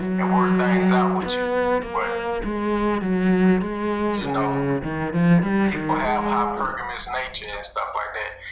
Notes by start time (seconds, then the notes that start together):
0.00 F#3
1.24 B3
1.82 A#3
2.44 G#3
3.01 F#3
3.61 G#3
4.22 C#3
4.83 D#3
5.13 F3
5.42 G3
5.73 D#3
6.03 G#3